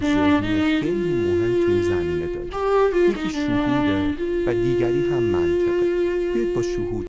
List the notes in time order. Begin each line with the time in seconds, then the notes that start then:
0.01 D4
0.42 D#4
0.83 F4
2.52 G4
2.92 F4
3.15 D#4
3.33 D4
4.18 F4